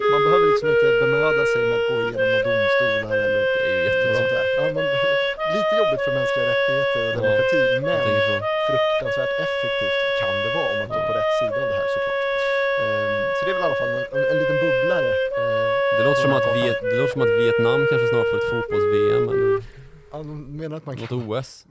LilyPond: \new Staff \with { instrumentName = "clarinet" } { \time 4/4 \tempo 4 = 98 gis'4 ais'2~ ais'8 c''8 | cis''4 c''2~ c''8. cis''16~ | cis''8. dis''4 cis''2 c''16~ | c''8. cis''4 dis''4 cis''4~ cis''16~ |
cis''4.~ cis''16 dis''4 cis''4~ cis''16~ | cis''2. c''4~ | c''4 cis''2~ cis''8 b'8 | ais'2~ ais'8 gis'4 g'8 | }